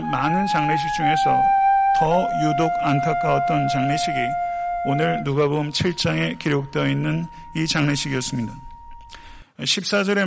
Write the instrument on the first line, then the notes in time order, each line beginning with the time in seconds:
flute
0.00 G#5
1.01 G5
2.09 F5
5.24 A#5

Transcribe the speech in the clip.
많은 장례식 중에서 더 유독 안타까웠던 장례식이 오늘 누가복음 7장에 기록되어 있는 이 장례식이었습니다. 14절의